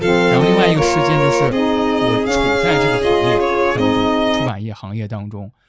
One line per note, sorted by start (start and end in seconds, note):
0.00 0.75 F3
0.00 0.74 C4
0.00 0.75 A4
0.00 0.39 F5
0.40 0.76 D#5
0.74 1.50 A#3
0.74 1.49 F4
0.74 1.51 A#4
0.74 1.51 C#5
1.50 2.25 C4
1.50 2.24 D#4
1.50 4.49 G#4
1.50 2.26 D#5
2.24 2.62 C#4
2.24 3.76 C#4
2.24 3.01 F5
2.63 3.00 D#4
3.00 3.75 F4
3.00 3.39 D#5
3.40 3.77 C#5
3.75 4.49 C4
3.75 4.49 D#4
3.75 4.49 D#5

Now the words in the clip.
然后另外一个事件就是我处在这个行业当中，出版业行业当中，